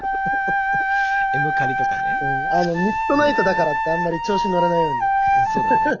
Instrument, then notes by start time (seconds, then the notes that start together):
flute
0.00 G5
2.73 A5
4.10 A#5
5.00 G5
5.45 A5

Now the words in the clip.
M 借りとかね。うん。あの、ミッドナイトだからってあんまり調子乗らないように。そうだね。